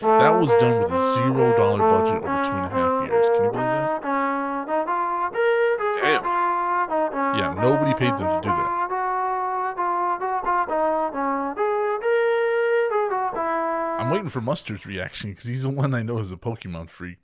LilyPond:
\new Staff \with { instrumentName = "trombone" } { \time 4/4 \tempo 4 = 135 a4 ais4 c'4 ais4 | a4 cis'4 c'4 ais4 | dis'4 cis'4. dis'8 f'4 | ais'4 gis'8 fis'8 f'4. dis'8 |
cis'4 dis'4 cis'8 dis'8 f'4 | fis'2 f'4 fis'8 f'8 | dis'4 cis'4 gis'4 ais'4~ | ais'4 gis'8 fis'8 e'2 | }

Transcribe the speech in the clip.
That was done with a zero dollar budget over two and a half years. Can you believe that? Damn. Yeah, nobody paid them to do that. I'm waiting for Mustard's reaction because he's the one I know is a Pokemon freak,